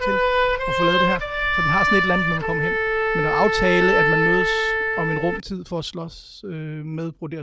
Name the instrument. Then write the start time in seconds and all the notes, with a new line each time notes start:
oboe
0.00 B4
0.58 C5
1.20 D5
2.41 A4